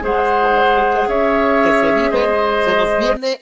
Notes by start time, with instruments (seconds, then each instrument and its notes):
0.00 bassoon G#3, clarinet G#4, oboe C5, flute F#5
1.07 bassoon C#4, oboe C#5, flute E5
2.10 bassoon G#3, oboe C5, flute D#5